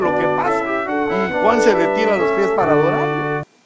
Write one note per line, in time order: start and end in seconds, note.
0.00 0.45 B3
0.00 0.43 D4
0.00 0.43 F#4
0.00 0.43 D5
0.43 0.86 C#4
0.43 0.85 E4
0.43 0.64 A4
0.43 0.88 E5
0.65 0.85 G4
0.85 1.07 D4
0.85 1.07 F#4
0.85 1.31 A4
0.85 1.73 F#5
1.07 1.27 C#4
1.07 1.30 E4
1.27 1.49 B3
1.27 2.16 D4
1.27 2.13 B4
1.53 1.72 A3
1.72 2.15 G3
1.72 2.58 E5
2.13 2.60 A3
2.13 2.59 C#4
2.13 3.42 A4
2.58 3.43 D3
2.58 3.43 F#4
2.58 3.43 D5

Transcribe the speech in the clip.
lo que pasa y Juan se le tira a los pies para adorarlo.